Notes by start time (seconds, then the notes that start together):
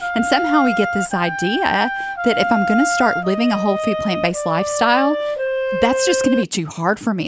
0.00 F5
1.09 G5
2.16 F5
3.23 D#5
4.32 D5
5.36 C5